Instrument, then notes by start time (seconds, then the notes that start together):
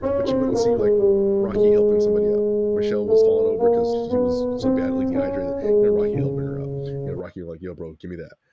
tuba
0.02 C#4
0.26 C4
0.54 A#3
0.77 G#3
0.98 G3
1.54 G#3
3.07 A3
3.58 A#3
4.10 B3
4.62 C4
5.14 C#4
5.62 G#3
6.14 C#3